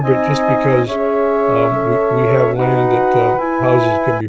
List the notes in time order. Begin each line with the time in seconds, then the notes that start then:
0.00 C4 D#4 D#5 G#5
0.86 C#4 G#4 C#5 E5
1.73 A4
2.55 D#4 F#4 B4 F#5
3.37 E4 G#5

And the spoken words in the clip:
bit just because um, we we have land that uh, houses can be